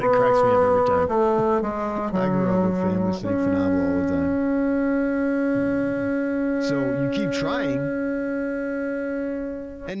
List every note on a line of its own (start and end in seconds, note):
0.00 1.07 B3
1.08 1.61 A3
1.61 2.11 G#3
2.11 3.19 F#3
3.22 9.91 C#4